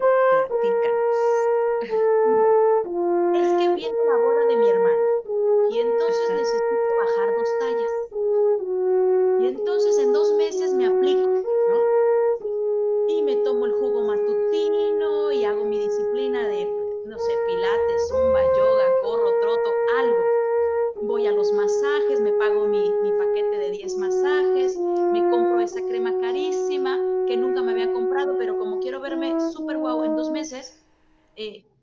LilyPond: \new Staff \with { instrumentName = "horn" } { \time 4/4 \tempo 4 = 63 c''8 ais'4. a'4 f'4 | ais'4. gis'8 ais'2~ | ais'8 gis'8 fis'4 gis'4 fis'4 | ais'4 gis'2.~ |
gis'2 ais'4 c''4 | ais'2 gis'2~ | gis'4 fis'4 f'4 fis'4~ | fis'2~ fis'8 e'8 dis'4 | }